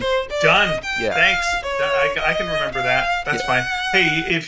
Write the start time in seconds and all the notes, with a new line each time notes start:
0.00 C5
0.30 D5
0.54 D#5
0.83 G5
1.11 F5
1.62 C#5
2.17 D#5
2.72 F5
3.24 F#5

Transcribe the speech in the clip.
Done. Yeah. Thanks. I, I can remember that. That's Yeah. fine. Hey, if